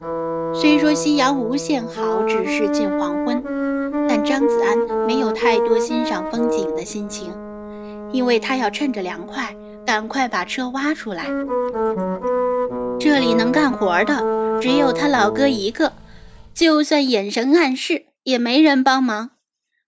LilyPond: \new Staff \with { instrumentName = "bassoon" } { \time 4/4 \tempo 4 = 123 e1 | a4 d'2 cis'4 | d'4 ais4 a4 ais4 | dis'4 dis4 gis2~ |
gis1~ | gis2. cis'8 b8 | a8 fis8 b4 b,4 e4 | gis4 a4 e4 a,4 | }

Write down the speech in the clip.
虽说夕阳无限好，只是近黄昏，但张子安没有太多欣赏风景的心情，因为他要趁着凉快。赶快把车挖出来！这里能干活的只有他老哥一个，就算眼神暗示，也没人帮忙。